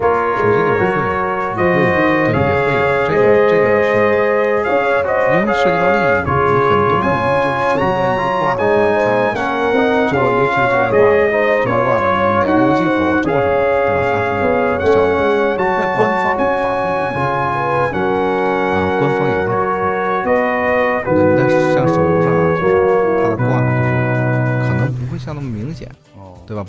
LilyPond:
<<
  \new Staff \with { instrumentName = "trumpet" } { \time 4/4 \tempo 4 = 77 cis''2 dis''4 f''4 | dis''2 f''8 dis''8 f''4 | cis''4 gis''4 ais''4 gis''4 | fis''4 f''4 dis''4 cis''4 |
fis''4 f''2 fis''4 | a''4 gis''2 fis''4~ | fis''4 cis''4 dis''4 b'4 | cis''2 b'2 | }
  \new Staff \with { instrumentName = "horn" } { \time 4/4 ais'2 c''4 cis''4 | c''2 cis''8 c''8 cis''4 | gis'4 cis''2~ cis''8 c''8 | ais'4 gis'8 cis''4 c''8 cis''4~ |
cis''8 c''8 cis''2.~ | cis''2~ cis''8 b'8 ais'4~ | ais'2 b'4 fis'4 | gis'4 fis'8 e'8 dis'2 | }
  \new Staff \with { instrumentName = "trombone" } { \time 4/4 f'4 fis'2 gis'4~ | gis'2~ gis'8 fis'8 gis'4 | f'2 fis'8 f'8 dis'4 | cis'8 dis'8 f'8. fis'16 gis'8 dis'8 f'4 |
fis'4 gis'2 cis'4 | fis'2 f'4 cis'4~ | cis'4 fis'2 b4~ | b4 ais4 fis2 | }
  \new Staff \with { instrumentName = "tuba" } { \time 4/4 ais8 gis8 fis4 f8 dis8 cis4 | gis2 cis'2 | cis4 cis'4 fis4 gis4 | ais8 c'8 cis'4 gis4 cis'4 |
dis'4 cis'4. b8 a8 gis8 | fis4 cis'4 cis4 fis4~ | fis2 b4 dis4 | e4 fis4 b,2 | }
>>